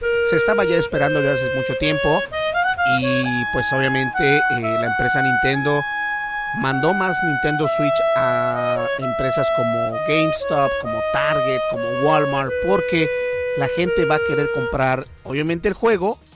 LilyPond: \new Staff \with { instrumentName = "clarinet" } { \time 4/4 \tempo 4 = 130 ais'2 c''2 | cis''4 dis''8 f''16 fis''16 f''8 cis''8 gis''4~ | gis''4 fis''4 e''8 fis''4. | gis''2~ gis''8 fis''4.~ |
fis''8 e''2 dis''8 cis''8 e''8~ | e''4. dis''4 cis''4 dis''8~ | dis''4. cis''4. b'4~ | b'2 ais'2 | }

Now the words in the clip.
Se estaba ya esperando desde hace mucho tiempo y pues obviamente eh, la empresa Nintendo mandó más Nintendo Switch a empresas como GameStop, como Target, como Walmart, porque la gente va a querer comprar obviamente el juego